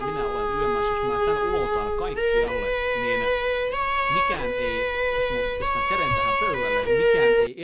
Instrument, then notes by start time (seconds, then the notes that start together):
viola
0.00 G#4
2.16 A#4
2.47 B4
3.72 C#5
4.38 B4
5.61 C#5
6.54 B4
6.85 A#4